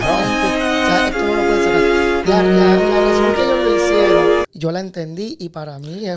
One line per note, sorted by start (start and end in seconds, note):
0.00 1.12 C4
0.00 1.14 D#4
0.00 1.11 D#5
0.00 0.56 G#5
0.59 1.11 F#5
1.11 2.23 C#4
1.11 2.23 F4
1.11 2.23 G#4
1.11 2.22 F5
2.23 2.78 F#3
2.23 3.34 F#4
2.23 3.91 A#4
2.23 3.35 D#5
2.78 3.34 G#3
3.34 4.45 A#3
3.34 4.45 F4
3.34 4.45 D5
3.91 4.45 G#4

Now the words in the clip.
patente. O sea, esto no lo pueden sacar. La, la- la razón que ellos lo hicieron, yo la entendí y para mí es